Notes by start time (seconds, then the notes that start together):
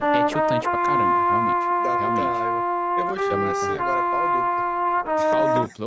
0.01 D4
0.32 D#4
0.64 F4
3.16 G4
3.78 F4
5.05 D#4